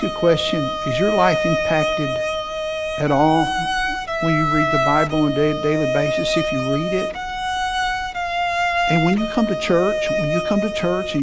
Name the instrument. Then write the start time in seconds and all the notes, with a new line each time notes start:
violin
0.00 D#5
3.06 F#5
4.07 E5
5.09 D#5
7.14 F#5
8.14 F5
9.17 D#5